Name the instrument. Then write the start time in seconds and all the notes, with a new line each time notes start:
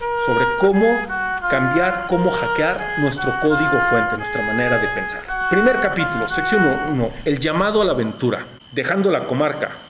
oboe
0.00 A#4
0.72 G#4
1.08 F#4
1.40 F4
2.10 A#4
2.77 G#4
3.17 F#4
3.49 F4
4.18 G#4
5.27 F#4
5.97 F4
6.28 F#4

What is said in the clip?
sobre cómo cambiar cómo hackear nuestro código fuente, nuestra manera de pensar. Primer capítulo, sección 1, el llamado a la aventura, dejando la comarca.